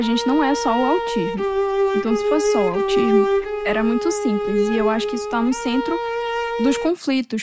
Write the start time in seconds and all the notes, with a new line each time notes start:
0.00 A#4
1.37 G4
2.06 G#4
2.73 G4
3.44 G#4
5.50 A#4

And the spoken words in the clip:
gente não é só o autismo. Então, se fosse só o autismo, era muito simples. E eu acho que isso está no centro dos conflitos,